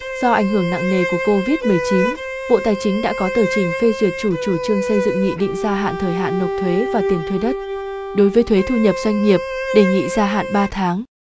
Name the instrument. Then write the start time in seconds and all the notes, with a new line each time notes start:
violin
0.00 C5
1.61 B4
2.16 C5
4.31 B4
5.39 G4
8.55 C5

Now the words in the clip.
Do ảnh hưởng nặng nề của COVID-19, Bộ Tài chính đã có tờ trình phê duyệt chủ chủ trương xây dựng nghị định gia hạn thời hạn nộp thuế và tiền thuê đất. Đối với thuế thu nhập doanh nghiệp, đề nghị gia hạn 3 tháng.